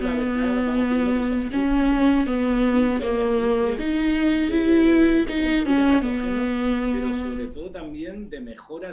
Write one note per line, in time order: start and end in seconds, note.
0.00 1.50 B3
1.52 2.26 C#4
2.26 3.01 B3
3.02 3.77 A#3
3.79 4.51 D#4
4.51 5.26 E4
5.28 5.65 D#4
5.65 6.01 C#4
6.01 7.51 B3